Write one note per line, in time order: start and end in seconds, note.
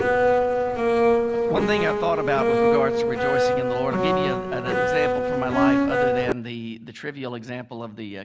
0.00 0.76 B3
0.76 1.55 A#3
1.58 2.37 G#3
2.37 3.16 A#3
3.16 3.91 B3
3.91 4.70 F#3
4.72 5.50 B3
5.51 5.89 C#4
5.89 6.29 B3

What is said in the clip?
One thing I thought about with regards to rejoicing in the Lord, I'll give you a, an example from my life other than the, the trivial example of the uh,